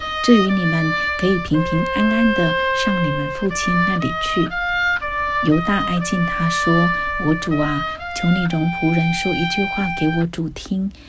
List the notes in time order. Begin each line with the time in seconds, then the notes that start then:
0.00 D#5
0.48 D5
1.53 C5
3.49 D5
3.99 D#5
4.50 F5
5.00 D5
5.50 D#5
6.00 D5
7.50 D#5
7.98 F5
8.50 G5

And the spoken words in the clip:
至于你们，可以平平安安的上你们父亲那里去。犹大挨近他说：“我主啊，求你容仆人说一句话给我主听，